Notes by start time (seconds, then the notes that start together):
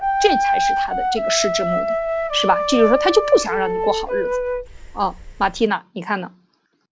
0.00 G5
0.87 F#5
1.15 E5
2.29 D5
3.48 A4
4.07 B4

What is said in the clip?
这才是他的这个实质目的，是吧？这就是说，他就不想让你过好日子。哦，马蒂娜，你看呢？